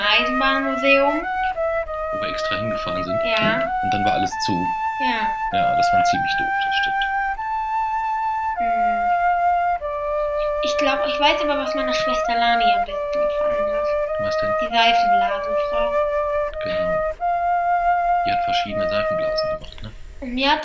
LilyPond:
\new Staff \with { instrumentName = "flute" } { \time 4/4 \tempo 4 = 98 dis''4 e''4 fis''8 e''8 dis''4~ | dis''4 e''4 fis''4 a''4~ | a''4 f''4 g''2 | a''2 f''2 |
d''2. dis''4 | f''4 d''2 dis''4 | f''4 d''2 dis''4 | f''2~ f''8 dis''4. | }